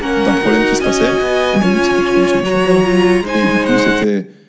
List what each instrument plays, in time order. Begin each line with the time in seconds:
0.00 cello A#3, viola C#4, violin A#4 F#5
0.41 cello D#4, viola F#4
0.79 cello C#4, violin D#5 G#5
1.20 cello B3
1.60 cello C#4, viola F4, violin C#5
2.43 cello F#3, viola F#4, violin A#5
2.83 viola F4
3.20 cello G#3, viola D#4, violin C5
3.28 violin G#5
3.65 violin F#5